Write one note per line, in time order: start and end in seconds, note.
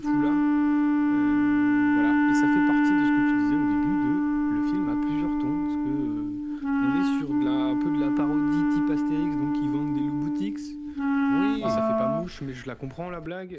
0.00 6.60 D4
6.60 7.24 C#4
7.25 10.95 D4
10.95 11.59 C#4
11.59 12.23 A3